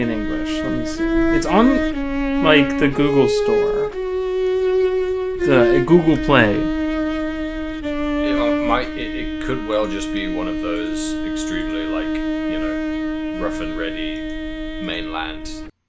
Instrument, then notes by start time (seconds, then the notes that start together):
viola
0.00 D#4
0.97 E4
1.44 D#4
1.93 C#4
2.92 G#4
3.93 F#4
5.38 F4
5.87 D#4
7.82 D4
8.81 D#4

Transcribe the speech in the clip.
in English? Let me see. It's on like the Google store. The uh, Google Play. It might it, it could well just be one of those extremely like you know rough and ready mainland